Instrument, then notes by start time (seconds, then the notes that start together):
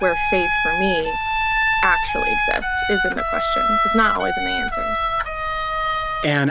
oboe
0.00 G#5
1.04 A5
2.07 G#5
2.61 F#5
3.17 E5
4.18 F#5
4.71 E5
5.24 D#5